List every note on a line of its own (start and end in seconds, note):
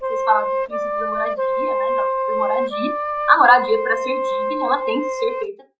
0.00 0.68 C5
0.69 1.36 D5
1.36 2.69 C5
2.69 3.37 D5
3.41 5.45 C5